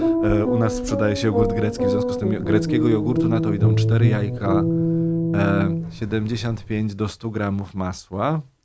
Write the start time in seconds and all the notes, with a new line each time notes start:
0.00 E4
0.44 B3
0.88 C#4
1.32 A#3
1.78 B3
2.21 F#3
2.45 E3
2.66 D#3
3.13 E3
3.60 A2
4.00 B2
4.46 E3